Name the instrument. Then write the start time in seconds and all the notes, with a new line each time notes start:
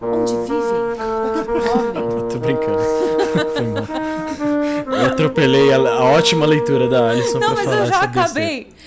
bassoon
0.01 A#2
0.48 A#3
0.97 A3
1.46 A#3
1.93 A#2
2.39 D#3
3.88 D#4
4.38 D4
4.85 C4
5.33 A#3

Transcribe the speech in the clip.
Onde vivem? O que comem? Tô brincando. Foi mal. Eu atropelei a, a ótima leitura da Alison Não, mas falar eu já acabei.